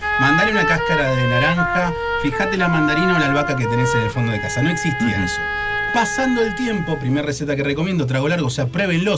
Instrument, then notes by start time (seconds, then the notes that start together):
oboe
0.01 G#4
0.51 A4
0.76 A#4
1.05 C5
1.55 F4
1.81 A#4
2.31 A4
2.58 F4
3.61 A#4
4.14 G#4